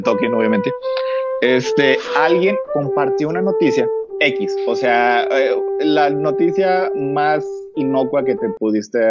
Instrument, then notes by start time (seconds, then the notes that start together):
horn
0.02 B4
0.81 C5
1.43 A#4
1.63 A4
2.04 B4
2.44 C5
2.67 D5
2.84 G4
3.26 A4
4.09 G4
7.74 A4
8.17 G4
8.37 A4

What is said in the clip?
Tolkien, obviamente. Este, alguien compartió una noticia X, o sea, eh, la noticia más inocua que te pudiste